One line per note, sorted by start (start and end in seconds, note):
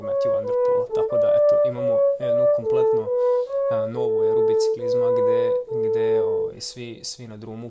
0.00 0.43 C#5
0.43 0.86 B4
0.89 1.09 A4
1.09 1.74 D5
1.75 2.18 C#5
2.20 2.62 D5
2.62 3.04 A4
3.04 3.46 B4
3.46 3.90 C#5
3.94 4.78 A4
4.78 5.65 B4
5.67 6.54 A4